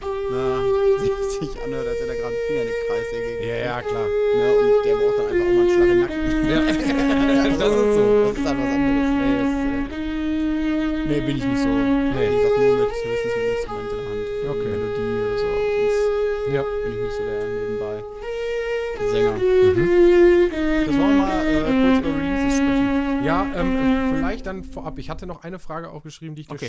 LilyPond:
\new Staff \with { instrumentName = "viola" } { \time 4/4 \tempo 4 = 79 g'2 ais'2~ | ais'4 gis'2 f'4 | dis'4 cis'4 gis4 cis'4~ | cis'4 dis'2 cis'4 |
gis'4 ais'4 gis'2~ | gis'1 | ais'4 gis'8 fis'8 f'4 dis'8 cis'8 | dis'8 c'8 cis'2 c'4 | }